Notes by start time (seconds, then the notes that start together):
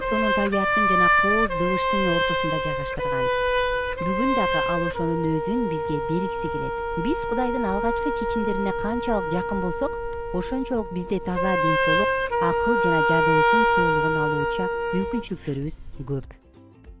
0.00 C5
0.51 D5
1.48 C5
2.98 B4
3.96 C5
4.94 A#4
11.34 C5
12.30 A#4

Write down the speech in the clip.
сонун табияттын жана кооз дыбыштын ортосунда жайгаштырган. Бүгүн дагы ал ошонун өзүн бизге бергиси келет. Биз кудайдын алгачкы чечимдерине канчалык жакын болсок ошончолук бизде таза ден соолук акыл жана жаныбыздын соолугун алууча мүмкүнчүлүктөрүбүз көп.